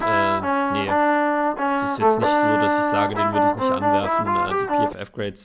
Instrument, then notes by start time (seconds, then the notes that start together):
trombone
0.00 E4
0.42 C#4
0.89 D4
1.58 C#4
1.99 A3
2.22 D4
3.15 E4
3.33 D4
3.58 C4
3.80 D4
4.04 E4
4.26 F4
4.50 G4
4.69 D4